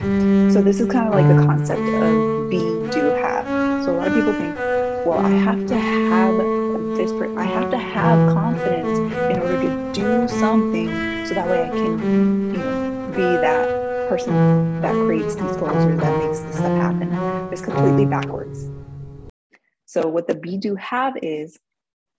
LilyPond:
\new Staff \with { instrumentName = "double bass" } { \time 4/4 \tempo 4 = 105 g2 d4 a4~ | a4 b4 cis'4 d'4 | b4 g4 a2~ | a4 fis4 e4 b8 a8 |
b8 c'4 b8 a4 e'4 | b8 a8 g4 c'4 b4~ | b4 e4 a8 gis8 fis8 e8 | dis4 f4 fis4 cis4 | }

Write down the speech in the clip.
So this is kind of like the concept of be do have. So a lot of people think, well, I have to have this I have to have confidence in order to do something so that way I can, you know, be that person that creates these goals or that makes this stuff happen. But it's completely backwards. So what the be do have is